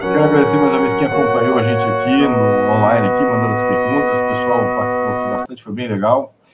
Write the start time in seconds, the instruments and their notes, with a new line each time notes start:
0.00 tuba F#3, trombone C#4, horn A#4, trumpet F#5
1.08 tuba A#3, trombone F#4, horn C#5
2.17 tuba B3, horn B4, trumpet D#5